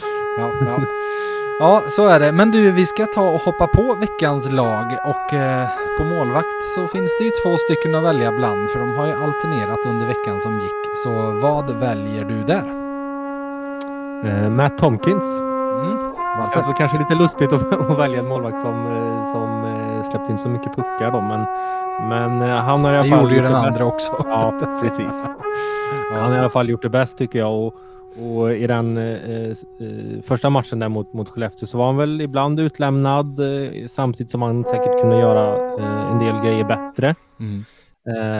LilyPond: \new Staff \with { instrumentName = "trombone" } { \time 4/4 \tempo 4 = 52 gis'1 | fis'4 gis'4 ais'4 gis'4~ | gis'2 cis'2~ | cis'4 c'4 f'4 c'4 |
cis'2 fis'2 | e'8 dis'8 cis'4 gis'4 fis'4~ | fis'1~ | fis'2 b4 cis'4 | }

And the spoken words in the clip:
Ja, ja. ja, så är det. Men du, vi ska ta och hoppa på veckans lag och eh, på målvakt så finns det ju två stycken att välja bland för de har ju alternerat under veckan som gick. Så vad väljer du där? Eh, Matt Tomkins. Mm. Det känns Varför? väl kanske lite lustigt att, att välja en målvakt som, eh, som eh, släppt in så mycket puckar då men, men eh, han har i alla Det fall gjorde ju den det bäst. andra också. Ja, precis. Ja. Han har i alla fall gjort det bäst tycker jag. Och, och i den eh, första matchen där mot, mot Skellefteå så var han väl ibland utlämnad eh, samtidigt som han säkert kunde göra eh, en del grejer bättre. Mm.